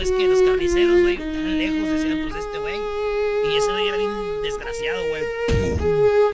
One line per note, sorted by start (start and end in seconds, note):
0.01 0.58 F#4
0.58 1.15 F4
1.17 2.30 D#4
2.30 4.61 G#4
4.63 5.78 A#4
5.79 6.33 G#4